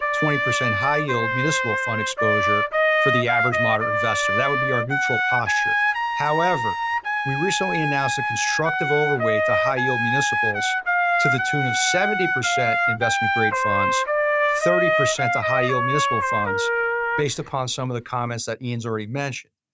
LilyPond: \new Staff \with { instrumentName = "trumpet" } { \time 4/4 \tempo 4 = 111 d''2 c''2 | d''4 dis''4 f''8 dis''8 d''4~ | d''4 fis''4 gis''4 ais''4~ | ais''4 gis''2. |
fis''4 dis''4 gis''4. fis''8 | f''4 fis''2 f''4 | g''4 c''4 d''4 dis''4 | f''8 dis''8 cis''4 c''8 ais'4. | }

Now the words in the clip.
20% high yield municipal fund exposure for the average moderate investor. That would be our neutral posture. However, we recently announced a constructive overweight to high yield municipals to the tune of 70% investment grade funds 30% to high yield municipal funds based upon some of the comments that Ian's already mentioned.